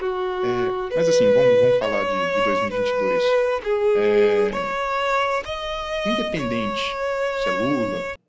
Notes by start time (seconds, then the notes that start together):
0.00 F#4
0.90 B4
1.81 C#5
2.70 B4
3.64 G#4
4.52 C#5
5.45 D#5
6.38 C#5